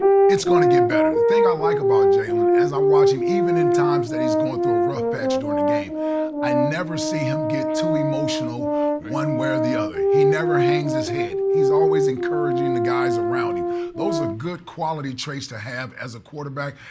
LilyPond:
\new Staff \with { instrumentName = "horn" } { \time 4/4 \tempo 4 = 133 g'4 f'4 dis'8 ais'4 gis'8 | g'4 f'4 g'4 f'4~ | f'4 dis'4 f'4 ais8 c'8 | d'4 dis'4 d'4 dis'4~ |
dis'2. d'4 | dis'2 g'4 f'4 | dis'8 f'8 g'2 f'4~ | f'2. e'4 | }